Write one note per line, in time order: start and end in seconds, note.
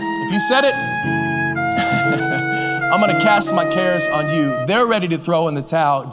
0.00 0.31 A#5
0.31 1.55 G#5
1.55 2.18 F5
2.18 2.80 F#5
2.80 3.43 F5
3.46 4.71 D#5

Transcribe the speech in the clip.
if you said it, I'm going to cast my cares on you. They're ready to throw in the towel.